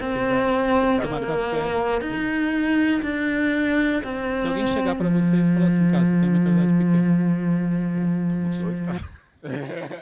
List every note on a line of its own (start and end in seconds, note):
0.00 1.00 C4
1.03 2.01 A#3
2.01 3.01 D#4
3.01 4.01 D4
4.03 4.99 C4
4.99 8.98 F3